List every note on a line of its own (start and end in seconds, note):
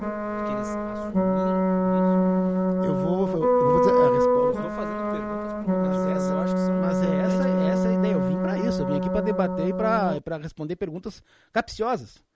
0.00 1.13 G#3
1.13 3.39 F#3
3.39 4.52 B3
4.52 5.65 G#3
5.65 10.18 F#3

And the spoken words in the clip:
De que eles assumiram o risco? Eu vou, eu vou dizer a resposta. estou fazendo perguntas Mas, provocativas, mas, essa, eu acho que são mas é essa, perguntas. essa a ideia. Eu vim para isso. Eu vim aqui para debater e para responder perguntas capciosas.